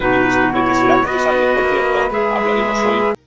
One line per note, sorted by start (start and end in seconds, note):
0.00 1.02 B2
0.00 0.52 D#4
0.00 1.04 F#4
0.00 0.52 B4
0.52 1.05 E4
0.52 1.05 C#5
1.02 1.55 B3
1.02 2.10 F#4
1.02 3.14 B4
1.02 2.11 D#5
1.61 2.10 A#3
2.10 3.15 G#3
2.10 3.15 G#4
2.10 3.15 E5